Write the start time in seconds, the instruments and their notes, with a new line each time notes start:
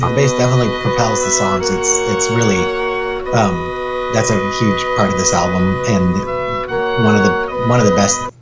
0.00 bassoon B2, clarinet F#4, viola B4, oboe D#5
0.83 bassoon B3
1.21 oboe E5
1.59 bassoon A#3, viola C#5, oboe F#5
3.23 bassoon B3, viola B4, oboe D#5
6.26 oboe E5
6.67 bassoon A#3, viola C#5, oboe F#5
7.47 bassoon B3, viola B4, oboe D#5